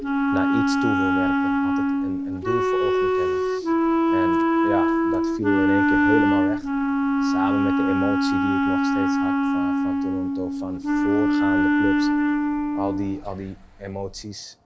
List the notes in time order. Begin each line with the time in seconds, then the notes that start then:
0.00 C#4
2.42 F#4
3.62 E4
5.40 D4
6.61 C#4
10.81 D4